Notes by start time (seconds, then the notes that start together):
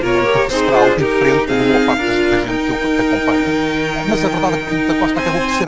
0.00 A#3 F4 A#4 C#5
0.24 G4
0.49 C4 D#4 G#4 C5
0.72 D4 F4
0.98 D#4 G4 A#4
1.47 C4 G#4 F5
1.97 D4 F4 A#4
2.46 D#4 G5
3.45 D#3
4.68 D#4
5.13 C4 C5 G#5